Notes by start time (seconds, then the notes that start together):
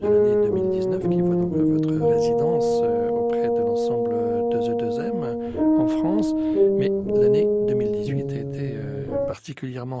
0.01 G#3
0.50 F#3
1.03 F3
1.50 D#3
2.00 A#3
5.56 D#4
6.54 G3
7.07 G#3
8.06 C#3
9.10 C#4